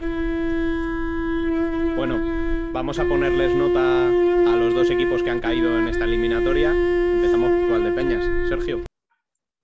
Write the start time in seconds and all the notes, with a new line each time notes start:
0.00 E4
2.95 F4
5.44 E4
5.91 F4